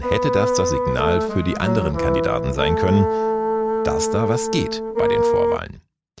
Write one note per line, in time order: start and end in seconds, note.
0.01 0.97 B3
0.97 1.28 A3
1.28 1.60 G#3
1.60 1.92 F#3
1.92 2.55 E3
2.55 4.94 A3
4.94 5.58 A#3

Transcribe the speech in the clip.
hätte das das Signal für die anderen Kandidaten sein können, dass da was geht bei den Vorwahlen.